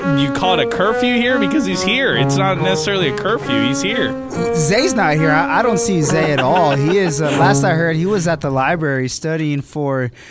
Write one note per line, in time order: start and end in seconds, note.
0.00 0.41 C#4
0.41 0.85 A#3
0.85 1.28 B3
1.28 1.71 C#4
1.71 2.14 F#3
2.14 2.57 C#3
2.58 2.99 D#3
2.99 3.43 G#3
3.45 3.88 C#4
3.88 4.31 C4
4.35 4.74 A#3
4.74 5.16 C4
5.16 5.60 C#4
5.60 6.03 A#3
6.07 6.47 F#3
6.47 7.34 G#3
7.35 7.79 C#3